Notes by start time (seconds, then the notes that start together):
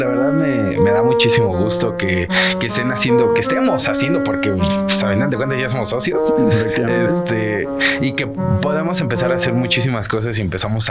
0.00 C#4
0.75 A#3
1.49 F3
2.28 F#3
2.67 G#3
3.06 A#3
3.43 C4
3.81 C#4
4.57 G3
5.31 G#3
6.11 D#3
6.86 F3
7.60 C#3
8.35 F#3
9.13 F3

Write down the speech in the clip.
la verdad me, me da muchísimo gusto que, que, estén haciendo, que estemos haciendo, porque saben, pues, de cuentas ya somos socios. Efectivamente. Este, y que podamos empezar a hacer muchísimas cosas y empezamos